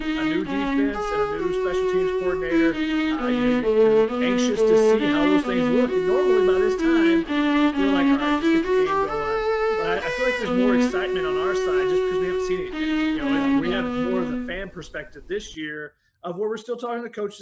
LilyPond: \new Staff \with { instrumentName = "viola" } { \time 4/4 \tempo 4 = 132 dis'4 cis'4 gis'4 fis'4~ | fis'4. e'8 dis'4 b4 | a4 b4 a4 d'4 | b4 fis'2 e'4 |
d'4 cis'4 d'8 e'8 fis'8 g'8 | a'2 b'4 b4 | fis'1 | dis'4 cis'4 b2 | }